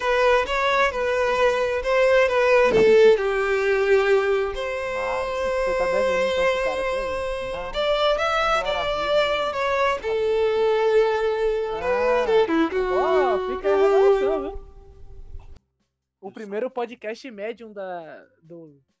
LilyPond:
\new Staff \with { instrumentName = "violin" } { \time 4/4 \tempo 4 = 132 b'4 cis''4 b'2 | c''4 b'4 a'4 g'4~ | g'2 c''2~ | c''1~ |
c''4 d''4 e''4 d''4~ | d''4 cis''4 a'2~ | a'2 b'4 a'8 e'8 | fis'2 g'2 | }